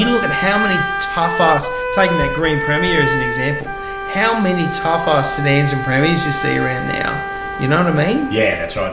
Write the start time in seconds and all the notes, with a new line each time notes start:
0.00 G4
1.20 A4
1.62 B4
2.41 A4
3.64 G4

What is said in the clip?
you look at how many tough ass, taking that Green Premier as an example, how many tough ass sedans and Premiers you see around now. You know what I mean? Yeah, that's right.